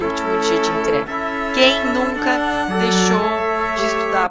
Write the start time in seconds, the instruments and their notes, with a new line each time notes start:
0.00 cello A3, trombone C#4, trumpet E4, violin A4
1.06 cello C#4, trombone E4, trumpet A4, violin E5
2.14 cello D4, trombone D4, violin F#5
2.68 cello F#3, trombone A4, trumpet D5
3.19 cello A3, trumpet C#5, violin E5
3.76 trombone G4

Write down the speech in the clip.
último dia de entrega? Quem nunca deixou de estudar